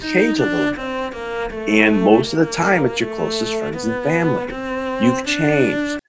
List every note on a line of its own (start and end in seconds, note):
0.01 0.38 D#4
0.38 0.75 D4
0.76 1.12 C4
1.12 1.50 A#3
1.50 2.25 A3
2.25 3.00 A#3
3.00 3.73 A3
3.73 4.48 B3
4.50 5.25 C4
5.25 5.99 D4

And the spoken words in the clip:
cage a little bit. And most of the time, it's your closest friends and family. You've changed.